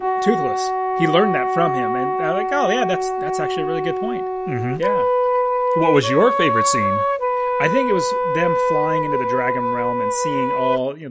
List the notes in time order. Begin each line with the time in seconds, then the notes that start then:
0.00 F#4
4.81 B4
6.00 C#5
7.18 B4